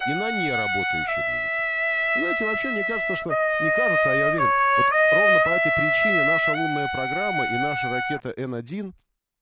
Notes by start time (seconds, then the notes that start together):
0.00 F#5
1.07 E5
3.29 D#5
4.38 C#5
4.91 D#5
5.44 E5
6.54 F#5